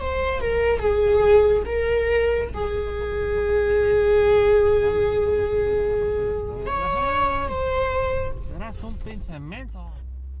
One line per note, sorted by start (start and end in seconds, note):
0.00 0.41 C5
0.41 0.79 A#4
0.79 1.62 G#4
1.65 2.48 A#4
2.54 6.66 G#4
6.66 7.48 C#5
7.48 8.31 C5